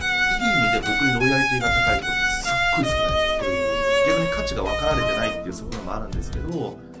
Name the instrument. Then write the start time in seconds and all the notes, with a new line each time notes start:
violin
0.00 F#5
0.39 F5
0.82 F#5
1.20 G#5
1.60 F5
2.02 F#5
2.44 F5
2.83 D#5
3.41 C#5
4.65 D#5